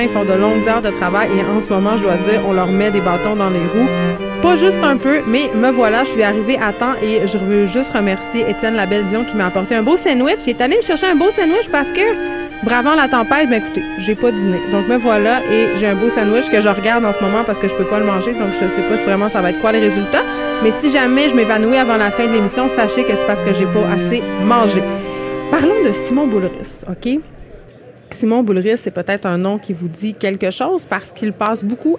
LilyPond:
<<
  \new Staff \with { instrumentName = "violin" } { \time 4/4 \tempo 4 = 72 c''4 ais'4 dis''4 f''4 | dis''4 d''4 c''2 | f''1~ | f''4 g''4 gis''4 g''4~ |
g''8 gis''8 ais''4 gis''4 g''4 | f''4 dis''4 f''4 g''4~ | g''4 dis''4 f''4 dis''8 d''8 | dis''4 d''4 c''2 | }
  \new Staff \with { instrumentName = "violin" } { \time 4/4 gis'4 f'4 ais'4. b'8 | c''4 b'4 g'2 | c''4 ais'2.~ | ais'1~ |
ais'2 c''4 ais'8 dis''8 | d''4 c''4 ais'4. c''8 | d''4 c''4 d''4 c''4~ | c''4 b'4 g'2 | }
  \new Staff \with { instrumentName = "viola" } { \time 4/4 dis'4 d'4 dis'4 gis'4 | g'4. f'8 dis'2~ | dis'4 d'2.~ | d'4 dis'4 f'4 dis'4~ |
dis'4 f'4 dis'8 f'8 g'8. gis'16 | ais'8 gis'8 g'4 f'4 dis'4 | d'4 g'4 gis'8 g'16 gis'16 g'4 | gis'8 f'8 d'8 dis'16 f'16 dis'2 | }
  \new Staff \with { instrumentName = "cello" } { \time 4/4 gis,4 gis4 g4 d4 | dis8 f8 g4 c'2 | a4 ais2.~ | ais4 dis'4 d'4 dis'4~ |
dis'4 d'4 c'8 d'8 dis'4 | ais4 c'4 d'4 dis'4 | b4 c'4. b8 c'4 | f4 g4 c2 | }
>>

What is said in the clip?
Ils font de longues heures de travail et en ce moment, je dois dire, on leur met des bâtons dans les roues. Pas juste un peu, mais me voilà, je suis arrivée à temps et je veux juste remercier Étienne Labelle-Dion qui m'a apporté un beau sandwich. Il est allé me chercher un beau sandwich parce que Bravant la tempête, ben écoutez, j'ai pas dîné. Donc me voilà et j'ai un beau sandwich que je regarde en ce moment parce que je peux pas le manger. Donc je sais pas si vraiment ça va être quoi les résultats. Mais si jamais je m'évanouis avant la fin de l'émission, sachez que c'est parce que j'ai pas assez mangé. Parlons de Simon Boulris, OK? Simon Boulris, c'est peut-être un nom qui vous dit quelque chose parce qu'il passe beaucoup